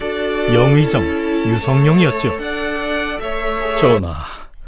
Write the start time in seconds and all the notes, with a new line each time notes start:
0.00 D4 F#4 A4 D5
0.77 C#4 E4 A5
1.59 A3 A4 C#5
2.38 D4 D5 F#5
3.20 A3 C#5 E5
3.60 G#4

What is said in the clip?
영의정 유성룡이었죠. 전하,